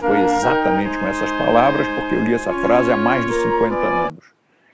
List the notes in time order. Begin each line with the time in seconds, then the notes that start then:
0.00 A#3 D4 A#4 F5
0.40 D#3 D#4 G5
0.83 G#3 C5 G#5
2.44 C#4 F4 C#5
3.28 A#3 A#5
3.67 B3 D5 G#5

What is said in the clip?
foi exatamente com essas palavras, porque eu li essa frase há mais de 50 anos.